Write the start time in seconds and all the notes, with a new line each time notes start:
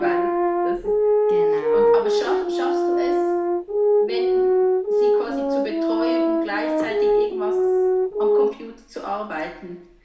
0.00 F4
0.84 G#4
1.62 A#4
2.02 G#4
2.25 F#4
2.43 F4
3.68 G#4
4.07 F#4
4.84 G#4
5.27 C#4
5.67 E4
6.50 D#4
6.88 G#4
7.30 F#4
8.11 G#4